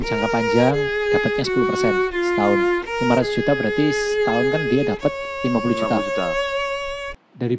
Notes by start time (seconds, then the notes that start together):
0.02 A#4
0.72 G#4
1.44 F#4
2.11 F4
2.86 A#4
3.20 G#4
5.00 C#5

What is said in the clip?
jangka panjang dapatnya 10% setahun. 500 juta berarti setahun kan dia dapat 50 juta. 50 juta Dari